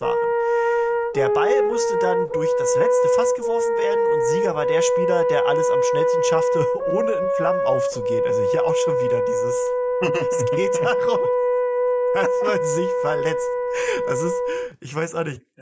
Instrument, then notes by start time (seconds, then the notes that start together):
horn
0.01 A#4
1.14 G#4
1.70 A#4
2.30 B4
3.40 A#4
4.53 B4
6.79 C#5
7.92 B4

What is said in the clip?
waren. der Ball musste dann durch das letzte Fass geworfen werden und Sieger war der Spieler, der alles am schnellsten schaffte, ohne in Flammen aufzugehen. Also hier auch schon wieder dieses, es geht darum, dass man sich verletzt. Das ist, ich weiß auch nicht,